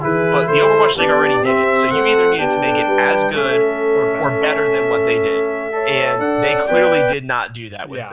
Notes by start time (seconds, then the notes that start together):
0.00 E3 E4 G#4 B4
0.46 A3 A4 C5
0.93 B3 D4 G4 D5
1.41 C4 E5
1.89 A3 A4 F#5
2.37 B3 D4 G4 G5
2.63 A4
2.86 G3 B4
3.33 A3 C#4 A4 E5
5.72 A4 C#5
6.18 D4 D5 F#5
6.42 C#4
6.67 B3 B4 G5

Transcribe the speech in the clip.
but the Overwatch League already did it. So you either needed to make it as good Or better. or better than what they did. and they clearly did not do that with Yeah.